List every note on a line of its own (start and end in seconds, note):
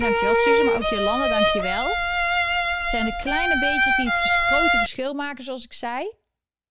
0.00 0.79 A#4
0.81 1.62 D#5
1.62 3.24 F5
3.25 4.05 G5
4.05 4.86 F5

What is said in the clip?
Dankjewel, Suze. Maar ook Jolanda, dankjewel. Het zijn de kleine beetjes die het grote verschil maken, zoals ik zei.